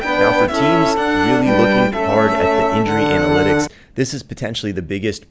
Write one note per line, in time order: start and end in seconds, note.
0.00 0.50 B3
0.00 0.48 D4
0.00 0.50 B4
0.00 0.47 G5
0.47 0.96 C#4
0.47 0.96 E4
0.47 1.44 A4
0.47 0.95 E5
0.96 1.44 D4
0.96 1.92 D4
0.96 1.44 F#5
1.44 1.92 G3
1.44 1.90 B4
1.44 1.92 G5
1.90 2.86 A3
1.90 2.85 C#4
1.90 3.68 A4
1.90 2.86 E5
2.85 3.68 D3
2.85 3.68 D4
2.85 3.68 F#5